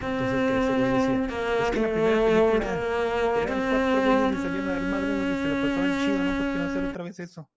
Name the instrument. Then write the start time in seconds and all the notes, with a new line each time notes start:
cello
0.01 C4
1.28 A#3
1.75 A3
2.62 A#3
3.47 C4
4.33 C#4